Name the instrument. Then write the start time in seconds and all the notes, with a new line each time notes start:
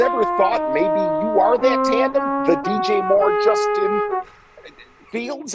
trombone
0.00 F4
0.52 D#4
1.60 C4
2.12 C#4
2.63 F#4
3.20 G#4
4.10 F#4